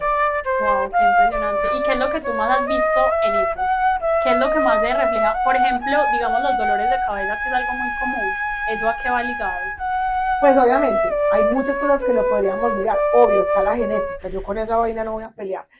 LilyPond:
\new Staff \with { instrumentName = "flute" } { \time 4/4 \tempo 4 = 135 d''4 c''4 f''4 d''4~ | d''4 cis''4 dis''4 e''4 | fis''4 e''4 dis''4 e''4 | fis''4 gis''4 fis''2 |
gis''1~ | gis''2 fis''2 | e''4 d''4 cis''4 b'4 | cis''4 d''2 cis''4 | }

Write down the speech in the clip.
diaria. Wow, qué impresionante. ¿Y qué es lo que tú más has visto en eso? ¿Qué es lo que más se refleja? Por ejemplo, digamos los dolores de cabeza, que es algo muy común. ¿Eso a qué va ligado? Pues obviamente, hay muchas cosas que lo podríamos mirar. Obvio, está la genética. Yo con esa vaina no voy a pelear.